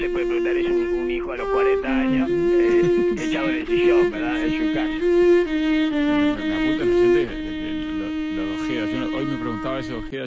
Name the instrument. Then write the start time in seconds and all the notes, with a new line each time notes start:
viola
0.00 F4
1.37 G4
1.83 C4
2.25 F4
3.17 D#4
3.68 F4
4.11 D#4
5.00 F4
5.45 D#4
5.91 D4
6.38 D#4
6.80 F4
7.30 D#4